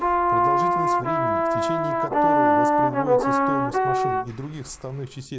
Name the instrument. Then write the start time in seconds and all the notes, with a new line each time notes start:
trombone
0.00 F4
1.04 E4
2.13 D4
2.92 C#4
3.05 B3
3.21 C#4
3.73 F#4